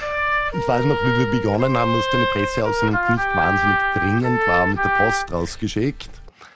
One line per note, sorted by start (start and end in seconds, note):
0.00 0.52 D5
0.52 1.57 A#4
1.58 2.64 C5
2.64 2.90 A#4
2.91 3.16 F4
3.16 4.21 G4
4.22 4.75 A4
4.76 5.28 G4